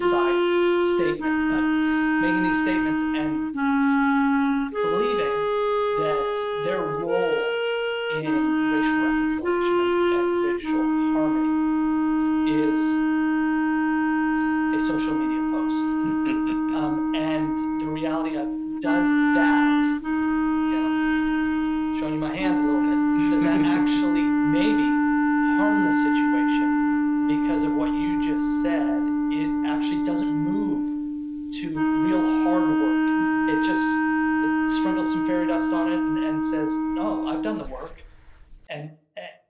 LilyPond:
\new Staff \with { instrumentName = "clarinet" } { \time 4/4 \tempo 4 = 51 f'4 dis'2 cis'4 | gis'2 ais'4 dis'4 | f'4 dis'2.~ | dis'1 |
d'4 dis'2 d'4~ | d'1~ | d'2. dis'4~ | dis'1 | }